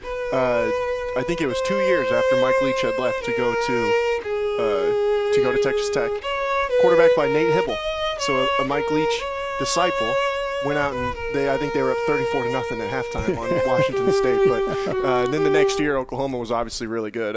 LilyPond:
\new Staff \with { instrumentName = "violin" } { \time 4/4 \tempo 4 = 121 b'2. c''4~ | c''2~ c''8 ais'4.~ | ais'8 gis'2.~ gis'8~ | gis'8 cis''4 b'4 ais'4 dis''8~ |
dis''8 cis''4 ais'4 cis''4.~ | cis''2 b'8 ais'4.~ | ais'2. c''4 | g'2 fis'4 g'4 | }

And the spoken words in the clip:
Uh, I think it was two years after Mike Leach had left to go to uh, to go to Texas Tech. Quarterbacked by Nate Hybl, so a, a Mike Leach disciple went out and they I think they were up 34 to nothing at halftime on Washington State. But uh, then the next year, Oklahoma was obviously really good.